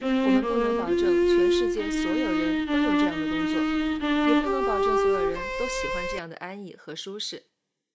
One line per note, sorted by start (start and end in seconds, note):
0.01 0.42 C4
0.42 0.86 A#3
0.87 1.76 F4
1.79 2.67 D#4
2.67 3.11 D4
3.11 3.99 D#4
4.00 4.44 D4
4.44 5.33 G4
5.35 6.19 C5